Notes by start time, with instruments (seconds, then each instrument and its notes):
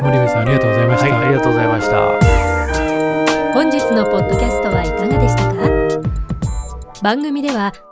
0.00 tuba B3, trombone D4, horn D5, trumpet G5
0.26 trumpet F5
0.44 tuba C4, trombone G4, horn C5, trumpet D#5
0.89 tuba D4, trombone F4, trumpet F5
1.11 horn A#4
1.34 tuba D#4, trombone D#4, trumpet G5
1.55 trombone D4
1.78 tuba G#3, trombone D#4, horn C5, trumpet F5
2.21 tuba A#3, trombone D4, horn A#4
2.67 tuba D#3, trombone D#4, trumpet G5
3.10 tuba D#4
3.37 tuba D4
3.56 tuba C4, horn C5
3.80 tuba A#3
3.99 tuba G#3, trumpet F5
4.23 tuba G3, horn A#4
4.46 tuba G#3, horn C5
4.68 tuba A#3, horn A#4
4.89 horn G#4
5.11 tuba A#2, trombone D4
5.35 horn G4
5.56 tuba D#3, trombone A#3, trumpet D#5